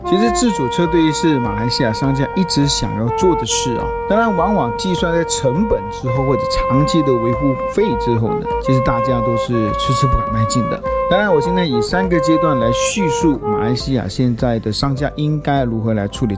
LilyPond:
\new Staff \with { instrumentName = "saxophone" } { \time 4/4 \tempo 4 = 139 f'4 ais'2.~ | ais'2. a'4 | ais'1~ | ais'2 c''2~ |
c''2 ais'4 gis'8 ais'8 | c''2 cis''2~ | cis''4 c''4 ais'4 gis'8 ais'8 | c''2 ais'4 gis'4 | }